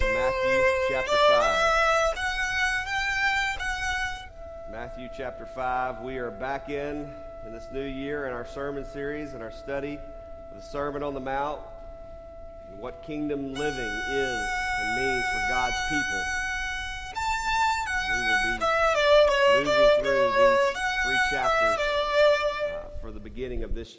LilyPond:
\new Staff \with { instrumentName = "violin" } { \time 4/4 \tempo 4 = 84 c''4. d''8 e''4 fis''4 | g''4 fis''4 e''2~ | e''1~ | e''1~ |
e''2. fis''4~ | fis''1 | a''4 fis''4 e''8 d''8 cis''8 d''8 | cis''4 fis''4 e''8 d''4. | }